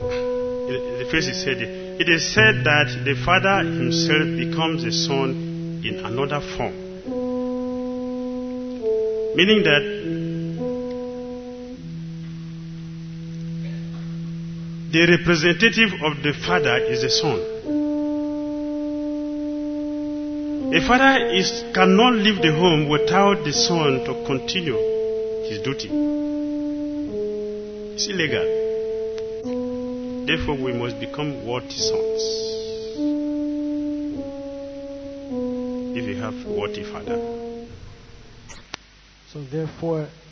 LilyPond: \new Staff \with { instrumentName = "tuba" } { \time 4/4 \tempo 4 = 51 b4 fis4 b,4 e4~ | e4 fis4 b4. a8 | gis8 e8 b4 e2~ | e2 a4 d'4~ |
d'4. c'8 ais8 a8 ais8 a8 | ais4 a4 d'4 gis4 | a4 b4 cis'4 a4 | d'4 cis'4 b4 gis8 ais8 | }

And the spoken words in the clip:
the phrase is said, it is said that the father himself becomes the son in another form. Meaning that the representative of the father is the son. A father is, cannot leave the home without the son to continue his duty. It's illegal. Therefore, we must become worthy sons. If you have worthy father. So therefore,